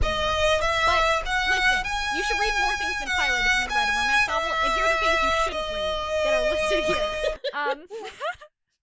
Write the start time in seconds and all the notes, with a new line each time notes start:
0.02 D#5
0.61 E5
1.26 F#5
1.84 G#5
3.06 F#5
3.69 G#5
4.28 E5
5.51 D#5